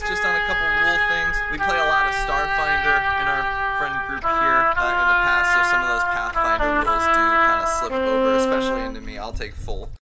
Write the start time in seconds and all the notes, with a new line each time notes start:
0.00 G#4
1.58 G4
4.22 E4
4.75 F4
6.34 E4
6.58 D4
6.85 E4
7.89 C4